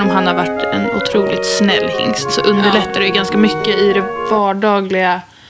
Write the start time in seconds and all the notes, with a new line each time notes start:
0.00 C4 G#4 D#5 G#5
0.27 F#5
0.55 C#4 F5
0.83 A#4 C#5
0.99 B4
1.12 F#3 A#4 D#5
1.66 G#3 G#4 C5
1.93 F#4
2.17 C#3 G#4 C#5
2.23 F4
2.75 F#3 F#4 A#4
3.04 F3
3.28 D#3 F#5
3.58 G#3
3.87 A#3 C#5
4.14 F4 G#4